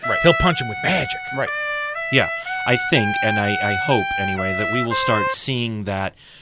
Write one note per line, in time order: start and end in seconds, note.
0.02 0.51 E5
0.51 1.46 F#5
1.46 1.94 D5
1.94 2.43 E5
2.44 2.93 F#5
2.94 3.43 G5
3.43 3.90 F#5
3.90 4.37 G5
4.37 4.86 E5
4.90 5.34 C5